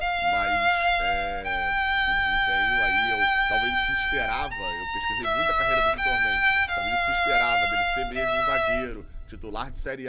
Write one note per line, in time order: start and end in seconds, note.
0.00 1.44 F5
1.44 4.50 G5
4.50 5.22 A#5
5.23 5.95 E5
5.97 6.67 G5
6.67 8.12 F5
8.15 8.87 E5